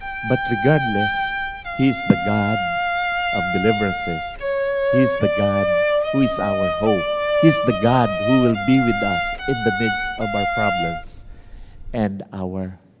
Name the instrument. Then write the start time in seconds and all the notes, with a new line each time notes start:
violin
0.00 G5
1.64 F5
4.40 C#5
5.20 D5
6.03 D#5
6.86 D5
7.69 D#5
8.54 F5
9.38 F#5
10.20 F5